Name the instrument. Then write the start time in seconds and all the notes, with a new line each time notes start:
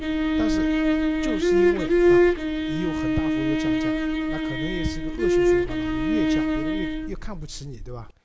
viola
0.00 D#4
1.41 F4
1.77 D#4
1.88 F4
2.36 D#4
5.18 F4
5.69 D#4